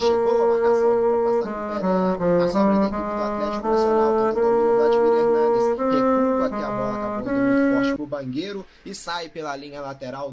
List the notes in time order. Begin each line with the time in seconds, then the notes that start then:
0.00 A#3
1.44 G#3
1.81 F#3
2.18 F3
2.53 G3
2.90 G#3
3.61 A3
4.34 A#3
5.76 C4
6.50 G#3
7.24 C#4